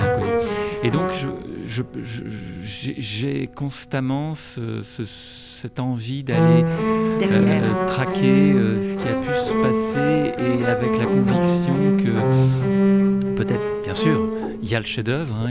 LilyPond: \new Staff \with { instrumentName = "double bass" } { \time 4/4 \tempo 4 = 133 b8 ais8 gis4 fis4 b4~ | b1~ | b1~ | b2 e4 a4 |
g4 fis4 g2 | c'8 b8 a4 b4 c'8 b8 | a8 g8 f4 g4 c4 | g2 gis4 a4 | }